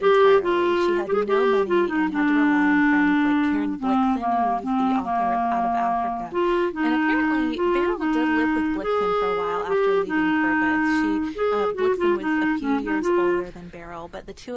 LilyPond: \new Staff \with { instrumentName = "clarinet" } { \time 4/4 \tempo 4 = 143 g'4 f'4. g'16 gis'16 g'4 | f'8 dis'8 d'2.~ | d'4 c'4 ais4 c'4 | ais2. f'4 |
dis'2 f'4 dis'4~ | dis'4 gis'2 g'4 | dis'2. gis'4 | fis'8 f'8 dis'4 cis'8 dis'8 f'4 | }